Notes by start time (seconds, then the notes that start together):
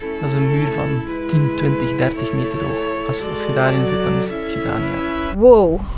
0.00 A3 C#4 E4 A4
1.04 G#3 E4 B4
2.11 A3 A4 C#5
3.20 G#3 F#4 D5
3.75 F#3
4.29 C#4 E4 E5
4.81 B4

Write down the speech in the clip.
Dat is een muur van 10, 20, 30 meter hoog. Als, als je daarin zit, dan is het gedaan, ja. Wow,